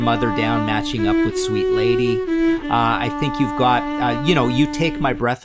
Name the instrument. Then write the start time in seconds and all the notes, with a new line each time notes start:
viola
0.00 D4
0.97 E4
1.30 F#4
2.27 E4
2.61 D4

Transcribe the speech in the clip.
Mother Down" matching up with "Sweet Lady." Uh, I think you've got, uh, you know, you take my breath